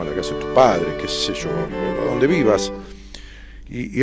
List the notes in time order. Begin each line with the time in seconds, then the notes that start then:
0.00 D3 A3 F#4 D5
1.40 E3 G4
1.68 F#3 D4 A4 C5
1.96 D3 F#4
2.24 G3 G4 B4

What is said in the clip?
a la casa de tus padres, qué sé yo, a donde vivas, y,